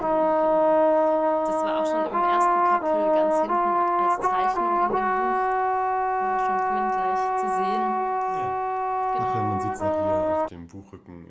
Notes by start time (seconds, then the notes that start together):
0.00 D#4
2.12 F4
2.81 D#4
3.48 F4
4.22 F#4
4.55 F4
4.92 F#4
9.79 D#4